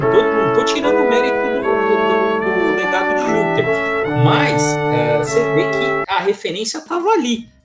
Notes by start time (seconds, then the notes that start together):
0.00 A3 C#4 E4 A4
0.81 G#3 B3 B4
1.61 G3 A3 C#5
2.40 F#3 F#4 D5
2.82 D4
3.23 E3 G4 E5
3.63 A3 C#4 A4
4.04 D3 D4 F#5
5.26 A3 C#4 E5
5.69 G4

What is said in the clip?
Não tô, não tô tirando o mérito do, do, do, do legado de Júpiter. Mas uh, você vê que a referência estava ali,